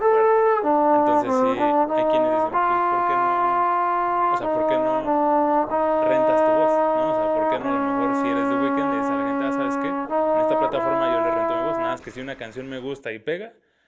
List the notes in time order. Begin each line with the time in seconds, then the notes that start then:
0.00 A4
0.63 D4
1.25 C4
1.57 D4
1.87 D#4
2.53 F4
4.42 D#4
5.04 D4
5.70 D#4
7.59 C#4
10.09 D#4
10.73 E4